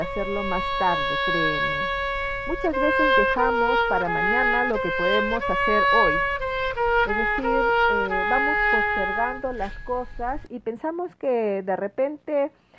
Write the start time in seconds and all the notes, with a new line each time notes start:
0.00 C#5
2.72 C5
3.37 A#4
4.06 G#4
4.73 C5
5.40 C#5
6.40 C5
6.76 A#4
7.07 G#4
7.43 A#4
8.09 G#4